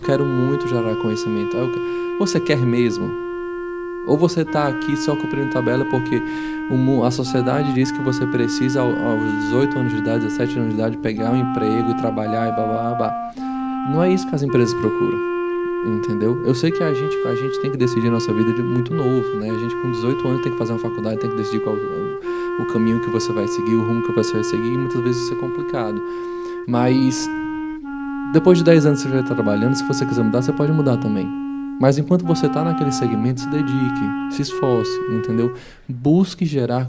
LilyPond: \new Staff \with { instrumentName = "clarinet" } { \time 4/4 \tempo 4 = 54 f'1 | dis'2~ dis'8 c'8 d'4~ | d'2 c'4 ais4 | c'4 f'2 g'4 |
f'4 g'8 f'4. g'4 | f'1 | dis'4 cis'2.~ | cis'4 c'4 cis'4 fis'4 | }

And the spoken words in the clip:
quero muito gerar conhecimento. Ah, quero... Você quer mesmo? Ou você está aqui só cumprindo tabela porque a sociedade diz que você precisa, aos 18 anos de idade, 17 anos de idade, pegar um emprego e trabalhar e babá. Não é isso que as empresas procuram entendeu? Eu sei que a gente a gente tem que decidir a nossa vida de muito novo, né? A gente com 18 anos tem que fazer uma faculdade, tem que decidir qual o, o caminho que você vai seguir, o rumo que você vai seguir, e muitas vezes isso é complicado. Mas depois de 10 anos você já está trabalhando, se você quiser mudar, você pode mudar também. Mas enquanto você está naquele segmento, se dedique, se esforce, entendeu? Busque gerar